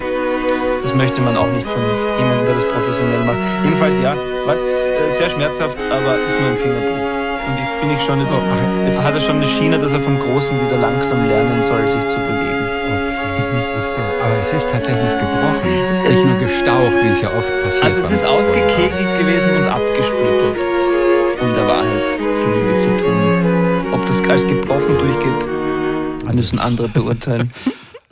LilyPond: <<
  \new Staff \with { instrumentName = "violin" } { \time 4/4 \tempo 4 = 73 b'4 cis''4 dis''4 e''4~ | e''4 dis''2 fis''4 | f''2 dis''2 | f''1~ |
f''2 fis''4 ais''4 | gis''4 fis''4 f''4 fis''4 | dis''4 cis''4 dis''8 cis''8 b'4 | cis''8 b'8 ais'4 gis'8 ais'8 fis'4 | }
  \new Staff \with { instrumentName = "violin" } { \time 4/4 fis'2 b'2 | ais'4 b'2 gis'4~ | gis'4 ais'2 gis'4~ | gis'1 |
cis''1~ | cis''2 b'4 cis''4 | b'4 ais'8 gis'8 fis'4 gis'4~ | gis'4 fis'4 f'4 dis'4 | }
  \new Staff \with { instrumentName = "viola" } { \time 4/4 dis'4 cis'4 gis'2 | fis'2. dis'4 | cis'2. c'4 | cis'1 |
gis'2 cis'4 fis'4 | f'4 fis'4 gis'4 ais'4 | gis'8 fis'8 f'4 dis'2 | cis'2 ais2 | }
  \new Staff \with { instrumentName = "cello" } { \time 4/4 b4 ais4 gis4 cis'4 | fis4 b2 c'4 | cis'4 ais4 fis4 gis4 | cis2. cis'4~ |
cis'4 b4 a8 gis8 fis4 | cis'4 ais4 gis4 fis4 | gis4 ais4 b8 ais8 gis8 fis8 | f4 fis4 d4 dis4 | }
>>